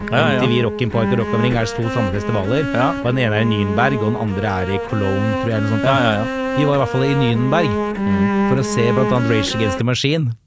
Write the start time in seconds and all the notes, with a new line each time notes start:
0.00 G#3
0.93 G3
1.21 G#3
1.53 A#3
1.82 C4
2.16 G#3
2.44 C#4
3.07 G#3
4.28 A#3
4.90 C4
5.51 C#4
6.13 C4
6.74 A#3
7.34 G#3
7.96 G3
8.58 G#3
9.16 C#4
9.50 C4